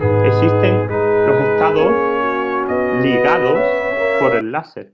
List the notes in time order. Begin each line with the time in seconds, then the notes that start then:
0.00 G#2 B3 D#4 G#4
0.87 G#3 D#4 G#4 B4
1.75 A#3 C#4 C#5
2.20 F#4
2.67 B3 D#5
3.07 B3
3.53 C#4 C#5 E5
3.96 A#3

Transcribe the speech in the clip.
Existen los estados ligados por el láser.